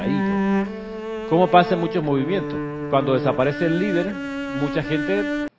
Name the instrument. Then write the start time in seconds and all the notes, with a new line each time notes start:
cello
0.00 G3
0.65 A3
2.06 D3
3.40 D4
4.10 C#4
4.83 D4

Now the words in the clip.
ahí, pues. ¿Cómo pasa en muchos movimientos? Cuando desaparece el líder, mucha gente